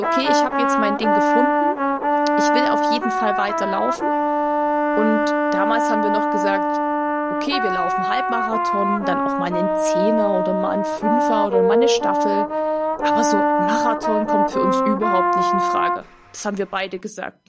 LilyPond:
\new Staff \with { instrumentName = "trombone" } { \time 4/4 \tempo 4 = 120 e'8 d'8 cis'4 d'4. cis'8 | d'2 fis'4 e'4 | d'1~ | d'2. fis'4~ |
fis'4 f'4 cis'4 dis'4~ | dis'2 d'4 ais4 | d'4 dis'4 d'2 | dis'8 d'8 c'4 f'2 | }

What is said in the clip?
okay, ich habe jetzt mein Ding gefunden. Ich will auf jeden Fall weiterlaufen. Und damals haben wir noch gesagt, okay, wir laufen Halbmarathon, dann auch mal einen Zehner oder mal einen Fünfer oder mal eine Staffel. Aber so Marathon kommt für uns überhaupt nicht in Frage. Das haben wir beide gesagt.